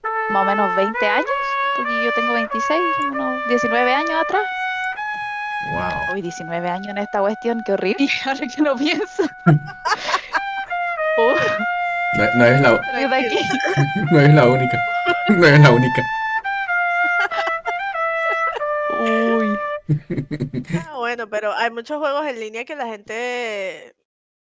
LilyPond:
\new Staff \with { instrumentName = "trumpet" } { \time 4/4 \tempo 4 = 97 a'4. b'8 cis''4 d''4 | cis''4 d''2 fis''4 | gis''2 fis''2~ | fis''1~ |
fis''8. g''8 f''8 dis''4 f''4~ f''16~ | f''8. g''2 f''4~ f''16~ | f''4 a''4. g''8 f''4 | e''8 f''16 g''16 e''4 d''2 | }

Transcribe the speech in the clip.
más o menos 20 años, porque yo tengo 26, como unos 19 años atrás. Wow. Uy, 19 años en esta cuestión, qué horrible, ahora que lo pienso. No, no eres la, no eres la única. No eres la única. Uy. Ah, bueno, pero hay muchos juegos en línea que la gente eh,